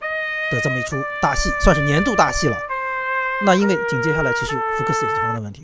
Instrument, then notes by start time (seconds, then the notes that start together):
trumpet
0.01 D#5
0.91 D5
2.69 C5
3.60 A#4
4.48 A4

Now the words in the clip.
的这么一出大戏，算是年度大戏了。那因为紧接下来，其实福克斯也是同样的问题。